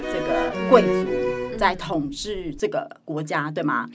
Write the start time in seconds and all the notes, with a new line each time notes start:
0.00 B3 D#4 F#4 D#5
0.25 E4 B4
0.50 F#3 F#4 A#4 C#5
1.05 B2 B4